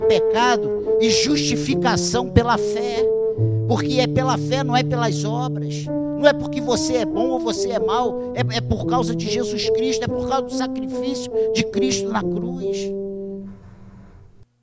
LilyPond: \new Staff \with { instrumentName = "tuba" } { \time 4/4 \tempo 4 = 143 a4 gis4 a4 d4 | f4 fis4 gis4 a4 | a,4 d2.~ | d2 d'2 |
dis'4 e'4 g8 a8 b4 | b,4 e4 gis4 a4 | b4 c'4 b4 a4 | g4 f4 g2 | }